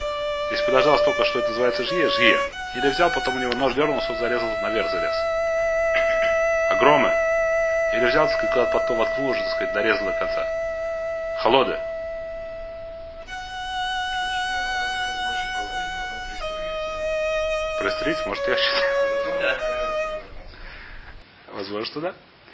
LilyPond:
\new Staff \with { instrumentName = "violin" } { \time 4/4 \tempo 4 = 95 d''2. cis''4 | fis''2 e''2~ | e''1~ | e''1~ |
e''1~ | e''4 fis''2.~ | fis''2 dis''2~ | dis''4 cis''2 dis''4 | }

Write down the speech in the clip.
Если подождал столько, что это называется жье, жье. Или взял, потом у него нож дернулся, он зарезал, наверх залез. Огромы. Или взял, так сказать, куда-то потом воткнул уже, так сказать, дорезал до конца. Холоды. А пристрелить ее? Пристрелить, может, я считаю. А Да. Возможно, что да.